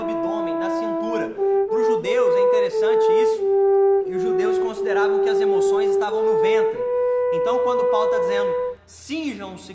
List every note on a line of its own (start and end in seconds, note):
0.00 1.33 E4
1.36 1.68 G4
1.68 2.01 A4
2.04 2.70 B4
2.70 3.37 A4
3.37 4.03 G4
4.03 4.70 F#4
4.74 6.08 G4
6.08 6.74 A4
6.74 8.76 B4